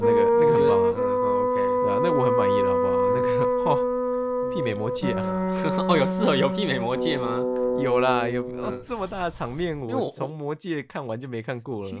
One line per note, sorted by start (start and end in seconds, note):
0.00 0.94 A#3
0.94 4.98 B3
5.00 6.90 F#3
6.90 8.81 B2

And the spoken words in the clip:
那个嗯那个很棒啊，嗯哼，OK，对啊，那个我很满意了，好不好？那个哦，媲美魔戒啊？哦，有适合有媲美魔戒吗？有啦，有、哦嗯这么大的场面，我我从魔戒看完就没看过了因。